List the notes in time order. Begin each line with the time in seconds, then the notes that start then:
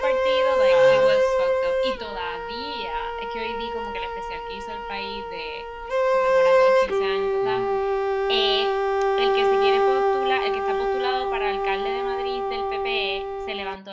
0.00 C5
1.96 A#4
5.90 C5
6.89 G4